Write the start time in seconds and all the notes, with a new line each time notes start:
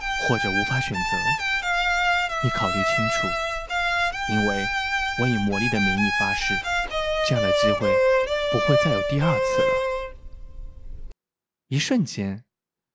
0.00 G5
0.93 A5
1.39 G5
1.62 F5
2.29 E5
3.69 F5
4.12 G5
5.52 G#5
5.74 G5
5.97 G#5
6.40 G5
6.63 F5
6.90 D#5
7.34 D5
7.81 C5
8.26 D5
9.20 C5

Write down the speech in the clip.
或者无法选择？你考虑清楚，因为我以魔力的名义发誓，这样的机会。”不会再有第二次了。一瞬间，